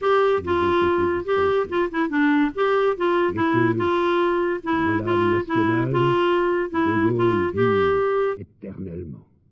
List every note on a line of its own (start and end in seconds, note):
0.01 0.43 G4
0.44 1.25 F4
1.25 1.66 G4
1.68 1.89 F4
1.90 2.09 E4
2.09 2.51 D4
2.54 2.96 G4
2.97 3.33 F4
3.33 3.75 E4
3.76 4.60 F4
4.63 5.03 E4
5.03 5.45 F4
5.45 5.87 E4
5.91 6.69 F4
6.69 7.11 E4
7.16 7.53 F4
7.53 8.37 G4